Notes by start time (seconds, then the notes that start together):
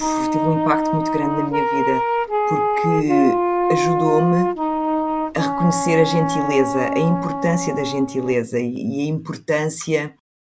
0.00 D#4
1.50 A#4
2.27 G#4
3.04 F4
4.54 D#4
5.31 C#4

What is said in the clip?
teve um impacto muito grande na minha vida, porque ajudou-me a reconhecer a gentileza, a importância da gentileza e, a importância